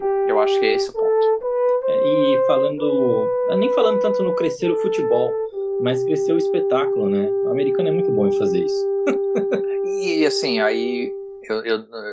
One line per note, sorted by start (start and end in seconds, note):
0.00 0.90 G4
0.94 1.40 A4
1.41 1.82 B4
1.82 2.74 C5
2.77 4.60 B4
4.60 5.52 A4
5.52 11.52 G4